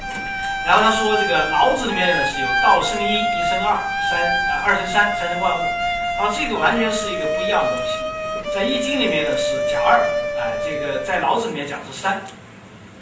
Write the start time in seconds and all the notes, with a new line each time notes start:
0.00 G5
1.88 G#5
2.33 G5
2.80 F5
3.74 G5
4.69 F5
6.55 D#5
8.44 D5